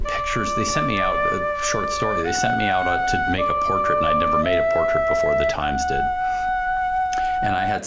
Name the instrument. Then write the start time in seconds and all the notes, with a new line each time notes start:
flute
0.04 D5
2.24 F#5
3.36 D5
4.43 E5
5.59 F#5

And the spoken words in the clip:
pictures they sent me out a short story. They sent me out uh, to make a portrait, and I'd never made a portrait before. The Times did, and I had